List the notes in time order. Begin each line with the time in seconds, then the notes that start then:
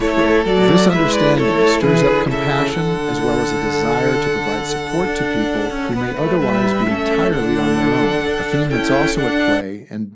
0.00 A3 E4 A4 C#5
0.45 F#3 F#4 D5
0.90 G#3 E4 B4 E5
1.12 D5
1.37 A3 A4 C#5
1.80 E3 G#4 B4
2.07 D3
2.28 C#3 A4 E5
2.71 D3 D4 F#5
5.05 D4
5.70 C#4
5.94 B3 B4
6.18 A3
6.40 G3 E5
6.87 A3 C#4 A4
7.31 D3 D4 F#5
8.25 D4
8.69 C#4 E4 G5
9.15 D4 F#5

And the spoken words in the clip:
through. This understanding stirs up compassion as well as a desire to provide support to people who may otherwise be entirely on their own, a theme that's also at play in